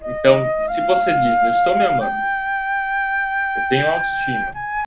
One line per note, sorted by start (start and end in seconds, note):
0.00 0.67 D#5
0.67 1.99 F5
1.99 4.52 G5
4.54 4.85 G#5